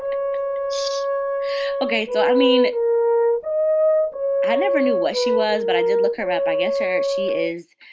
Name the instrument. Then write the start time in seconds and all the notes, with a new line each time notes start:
horn
0.00 C#5
2.07 B4
2.72 A#4
3.42 D#5
4.12 C#5
5.12 B4
5.48 A#4
6.19 C#5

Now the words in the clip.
okay, so I mean, I never knew what she was, but I did look her up. I guess her she is